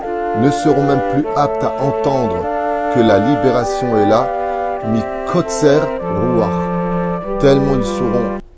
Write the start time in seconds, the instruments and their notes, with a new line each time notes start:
0.00 cello D4, saxophone F4, horn A4, flute F5
0.61 saxophone G4, horn B4
1.21 cello A3, saxophone A4, horn C#5, flute E5
2.40 cello D4, horn D5, flute F5
3.60 cello B3, saxophone G4, flute G5
4.19 flute F5
4.80 cello C4, flute E5
5.42 saxophone A4, horn C5
5.70 saxophone A#4
5.98 cello F3, saxophone A4, flute D5
7.22 cello G3, saxophone G4, horn B4
7.79 saxophone F4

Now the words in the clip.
ne seront même plus aptes à entendre que la libération est là, mi kotser ruach, tellement ils seront